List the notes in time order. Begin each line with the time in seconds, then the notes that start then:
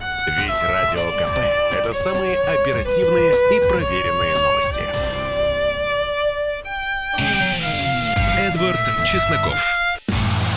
0.00 F#5
0.47 E5
0.94 D5
1.92 C#5
2.84 B4
3.80 C#5
4.71 D5
6.64 G5
7.61 F5
8.56 E5
9.49 F5